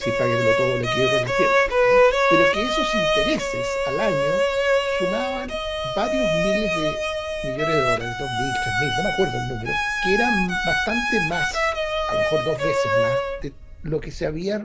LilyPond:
\new Staff \with { instrumentName = "violin" } { \time 4/4 \tempo 4 = 143 cis''2 dis''4 cis''4 | b'4 cis''4 dis''2 | cis''1~ | cis''4 dis''2.~ |
dis''2 e''4 fis''4~ | fis''2. gis''4~ | gis''4 fis''4 gis''4 fis''8 e''8 | dis''2 cis''2 | }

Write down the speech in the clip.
y páguemelo todo, le quiebro las piernas. Pero que esos intereses al año sumaban varios miles de millones de dólares, dos mil, tres mil, no me acuerdo el número, que eran bastante más, a lo mejor dos veces más, de lo que se había